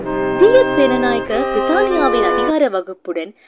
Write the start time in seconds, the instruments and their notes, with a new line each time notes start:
0.00 cello C3, saxophone D#4, horn G4, oboe C5
1.28 cello C4, saxophone G4, horn C5, oboe D#5
1.87 saxophone F4, horn G#4, oboe D5
2.06 cello B3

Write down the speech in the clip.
டி. எஸ். சேனநாயக்க பிரித்தானியாவின் அதிகார வகுப்புடன்